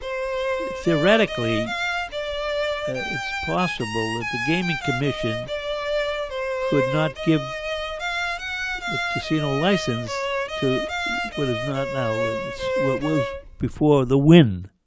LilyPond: \new Staff \with { instrumentName = "violin" } { \time 4/4 \tempo 4 = 143 c''2 d''4 dis''4 | f''4 d''2 g''4~ | g''8 gis''8 ais''4 gis''4 g''8 f''8 | dis''4 d''2 c''4~ |
c''4 dis''2 f''4 | fis''4 f''4 dis''2 | cis''4 dis''4 f''4 dis''4 | cis''2 c''4 cis''4 | }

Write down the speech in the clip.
theoretically, uh, it's possible that the Gaming Commission could not give the casino license to what is not now, what was before the Wynn